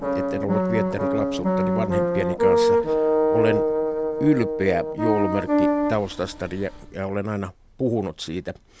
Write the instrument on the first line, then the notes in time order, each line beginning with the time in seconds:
bassoon
0.00 C#3
0.47 F#3
0.96 C#3
1.43 F#3
1.88 F3
2.38 A#3
2.83 D#3
4.97 D#4
5.47 D4